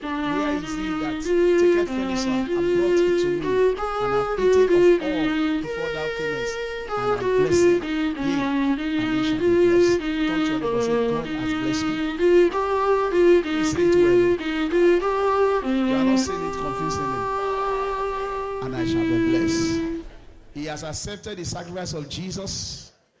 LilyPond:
\new Staff \with { instrumentName = "viola" } { \time 4/4 \tempo 4 = 96 d'4 dis'4 f'4 c'4 | f'4. fis'8 gis'4 fis'8 f'8 | dis'4 ais'2 gis'8 fis'8 | f'8 dis'8 cis'4 dis'4 f'4 |
dis'4 ais4 dis'4. f'8 | g'4 f'8 dis'8 f'4 dis'8 f'8 | g'4 c'4 g'2~ | g'2 e'2 | }